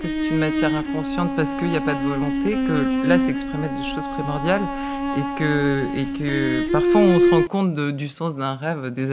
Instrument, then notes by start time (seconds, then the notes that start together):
viola
0.00 D#4
0.84 C#4
2.51 C4
3.32 C#4
6.27 D#4
6.68 F4